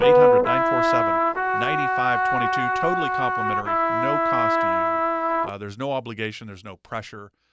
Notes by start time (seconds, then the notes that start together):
0.00 B3
0.44 E4
1.35 F#4
3.65 E4